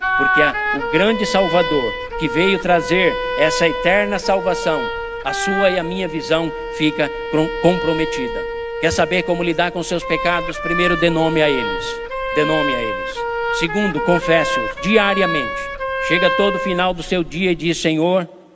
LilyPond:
\new Staff \with { instrumentName = "oboe" } { \time 4/4 \tempo 4 = 114 fis'4 gis'8 ais'8 b'2 | ais'4 b'2. | ais'2 g'4 ais'4~ | ais'1~ |
ais'2. c''4 | d''4 ais'2 c''4~ | c''4 ais'4 gis'8 ais'8 c''4 | cis''2 c''2 | }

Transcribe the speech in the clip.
porque o grande Salvador que veio trazer essa eterna salvação, a sua e a minha visão fica comprometida. Quer saber como lidar com seus pecados? Primeiro, dê nome a eles. Dê nome a eles. Segundo, confesse-os diariamente. Chega todo final do seu dia e diz: Senhor,